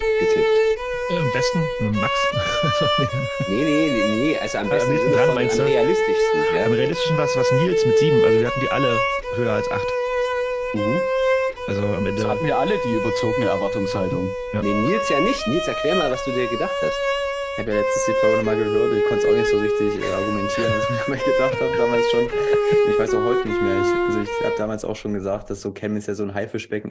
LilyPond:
\new Staff \with { instrumentName = "violin" } { \time 4/4 \tempo 4 = 78 a'4 b'4. cis''8 d''4 | cis''2 b'4 a'4~ | a'4 b'4 a'4 cis''4 | b'2 c''4 b'4~ |
b'2. cis''4 | dis''4 cis''2 c''4 | gis'2 cis''4. c''8 | ais'4 gis'4 fis'8 f'4 ais'8 | }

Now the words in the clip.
getippt? Äh, am besten, äh, Max. Nee, nee, nee, nee, also am Am besten nächsten Sinne dran, von am du? realistischsten. Ja? Am realistischen war es was Nils mit sieben. Also wir hatten die alle höher als acht. Mhm. Also am Ende. So hatten wir alle die überzogene Erwartungshaltung. Nee, Nils ja nicht. Nils, erklär mal, was du dir gedacht hast. Ich habe ja letztens die Folge nochmal gehört. Ich konnte es auch nicht so richtig äh, argumentieren, was ich mir dabei gedacht habe damals schon. Ich weiß auch heute nicht mehr. Ich, also ich habe damals auch schon gesagt, dass so Chemnitz ja so ein Haifischbecken